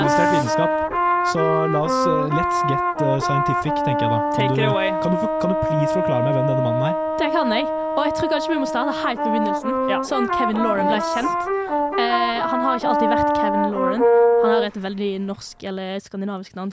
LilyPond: \new Staff \with { instrumentName = "trombone" } { \time 4/4 \tempo 4 = 131 d'4 dis'4 f'4 g'4 | c'4 f'4. dis'8 f'4 | d'2 dis'2~ | dis'1~ |
dis'1 | d'4 c'4 g'8 f'8 e'8 d'8 | e'8 f'8 g'8 d'8 g'8 f'8 e'4 | d'2 c'8 ais4. | }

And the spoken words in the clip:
Uillustrert vitenskap. Så la oss eh, Let's get eh, scientific, tenker jeg da. Kan Take du, it away. Kan du, kan du please forklare meg hvem denne mannen er? Det kan jeg. Og jeg tror kanskje vi må starte helt på begynnelsen. Ja. Sånn Kevin Lauren ble kjent. Eh, han har ikke alltid vært Kevin Lauren. Han har et veldig norsk eller skandinavisk navn.